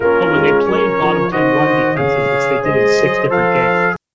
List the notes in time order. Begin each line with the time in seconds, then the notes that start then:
0.00 A#3 C#4 F4 A#4
0.35 G#3
0.65 F#3 A#4 C#5
1.02 F3
1.31 D#3 F#4 C5 D#5
1.95 C#3 G#4 C#5 F5
2.61 G#3 C5 D#5
2.99 F#3
3.29 F3 A4 F5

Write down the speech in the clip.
but when they played bottom 10 run defenses, which they did in six different games,